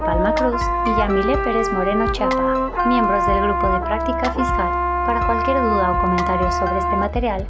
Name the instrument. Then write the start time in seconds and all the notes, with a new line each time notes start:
trombone
0.00 D#4
0.52 F4
1.07 G4
2.16 C4
2.75 F4
3.81 E4
4.37 F4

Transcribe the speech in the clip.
Palma Cruz y Yamile Pérez Moreno Chapa, miembros del Grupo de Práctica Fiscal. Para cualquier duda o comentario sobre este material,